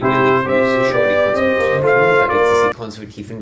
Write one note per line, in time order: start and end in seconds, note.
0.00 0.45 C3
0.00 0.44 E4
0.00 0.44 G4
0.00 0.48 C5
0.44 0.91 C4
0.44 1.82 G4
0.44 0.94 C5
0.44 0.92 E5
0.92 1.33 B3
0.92 1.35 D5
0.92 1.39 D5
1.33 1.56 C4
1.33 1.81 D#5
1.40 2.29 C5
1.58 1.81 A#3
1.81 2.27 A3
1.81 2.72 F4
1.81 2.28 F5
2.28 2.72 A#3
2.28 2.72 A#4
2.28 2.72 D5